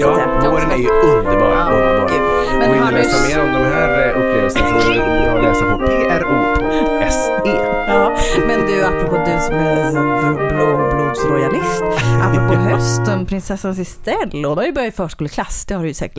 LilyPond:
<<
  \new Staff \with { instrumentName = "trumpet" } { \time 4/4 \tempo 4 = 145 a'2 c''4 d''4 | dis''4 d''4 dis''4 f''4 | g''4 f''4 dis''4 f''4 | g''4 f''4 dis''4 f''4 |
g''2 f''4. dis''8~ | dis''2 f''4 g''4 | f''4 dis''4 d''4 c''4~ | c''4 ais'2. | }
  \new Staff \with { instrumentName = "horn" } { \time 4/4 e'2 a'4 b'4 | c''4 gis'4 g'4 f'4 | ais'8 c''8 d''4 c''4 ais'4~ | ais'2 c''4 ais'4~ |
ais'4 c''2 ais'4~ | ais'1~ | ais'4. c''4 ais'4. | a'4 f'2. | }
  \new Staff \with { instrumentName = "trombone" } { \time 4/4 c'2 e'4 f'4 | g'4 f'4 dis'4 ais'8 gis'8 | g'2. f'4 | dis'4 f'4 g'4 f'4 |
dis'2. d'4 | g'2 d'4 dis'4 | f'4 g'8 f'4. g'4 | f'8 dis'8 cis'2. | }
  \new Staff \with { instrumentName = "tuba" } { \time 4/4 a8 b8 c'4 a4 d'4 | c'4. b8 c'4 d'4 | dis'4 b4 c'4 d'4 | dis'4 d'4 c'4 d'4 |
dis'8 d'8 c'8 ais8 gis4 ais4 | dis2 ais4 dis'4 | d'4 g8 a8 ais4 dis4 | f4 ais,2. | }
>>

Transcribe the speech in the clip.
så att Ja, är våren är ju underbar. Ja, underbar. gud. Men och vill har ni du- läsa mer om de här eh, upplevelserna så går det bra att läsa på pro.se. Ja, men du, apropå du som är så blåblodsroyalist. Apropå hösten, prinsessan Estelle, hon har ju börjat i förskoleklass, det har du ju säkert